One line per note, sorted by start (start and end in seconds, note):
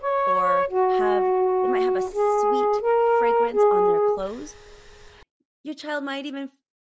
0.00 0.68 C#5
0.68 2.09 F#4
2.12 2.80 G#4
2.80 3.51 A#4
3.51 4.21 G#4